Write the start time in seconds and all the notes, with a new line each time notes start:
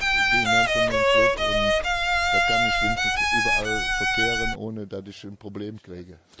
0.00 G5
0.45 F5
0.66 D#5
0.90 C#5
1.37 D#5
1.83 F5
2.96 F#5
3.16 G#5
3.64 F#5